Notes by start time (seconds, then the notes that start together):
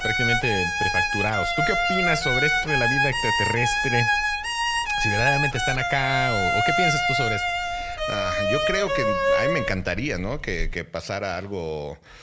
0.00 F#5
0.42 G#5
1.32 F5
2.21 F#5
2.67 G#5
3.11 A#5
3.56 G#5
4.43 A#5
4.85 G#5
5.55 F#5
5.78 F5
7.97 D#5
8.87 C#5